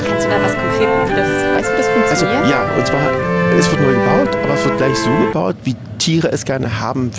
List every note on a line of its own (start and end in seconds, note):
0.00 0.53 G#3
0.00 0.29 E4
0.00 0.53 B4
0.00 0.80 E5
0.29 0.55 D4
0.53 1.06 A3
0.53 1.08 C4
0.53 1.08 A4
0.80 1.06 F5
1.08 1.64 B3
1.08 1.61 D4
1.08 1.61 G4
1.08 1.62 G5
1.61 2.13 A3
1.61 2.14 A4
1.61 2.17 C5
1.61 2.66 F5
2.13 2.67 B3
2.13 3.21 G4
2.13 2.97 D5
2.66 3.21 C4
2.66 3.17 E5
2.97 3.74 C5
3.17 3.73 F3
3.17 3.75 A4
3.17 4.23 D5
3.73 4.26 G3
3.73 4.26 G4
3.73 4.80 B4
4.25 4.82 G#3
4.25 5.32 E4
4.25 4.78 E5
4.79 5.33 A3
4.79 5.33 A4
4.79 5.33 C5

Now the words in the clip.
Kannst du da was konkret, wie das, weißt wie das funktioniert? Also, ja, und zwar, es wird neu gebaut, aber es wird gleich so gebaut, wie Tiere es gerne haben